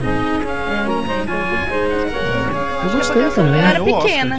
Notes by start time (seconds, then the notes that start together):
0.00 C4 D#4 G#4 D#5
0.42 C#4 F5
0.85 F#3 A#4 A#5
1.06 D#4 C5
1.26 F3 F4 C#5 G#5
1.50 F#3
1.68 G#3 D#4 C5
1.89 F#5
2.07 A#3 A#4 C#5
2.31 C4
2.51 C#4 G#4 F5
2.93 B3
3.35 A#3 C#4 F#5